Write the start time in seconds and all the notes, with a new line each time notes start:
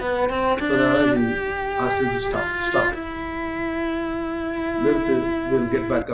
0.00 B3
0.29 C4
0.59 D4
1.16 G4
2.34 F4
2.93 E4